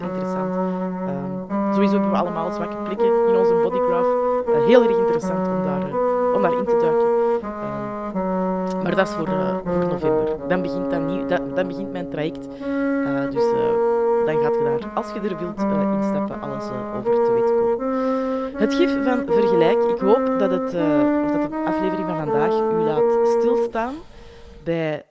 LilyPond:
\new Staff \with { instrumentName = "bassoon" } { \time 4/4 \tempo 4 = 81 fis2 g4 gis4 | ais4 b4 ais4 fis4 | b4 ais4 gis4 fis4 | gis8 fis8 f8 dis8 cis2~ |
cis4 cis'4 ais2 | gis4 g4 gis4 ais4 | c'4 cis'4 ais4 c'4 | d'4 dis'4 a4 ais4 | }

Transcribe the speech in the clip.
interessant. Um, sowieso hebben we allemaal zwakke plekken in onze bodygraph. Uh, heel erg interessant om, daar, uh, om daarin te duiken. Um, maar dat is voor, uh, voor november. Dan begint, dat nieuw, dat, dan begint mijn traject. dus dan gaat je daar, als je er wilt instappen, alles over te weten komen. Het gif van vergelijk. Ik hoop dat, het, uh, of dat de aflevering van vandaag u laat stilstaan bij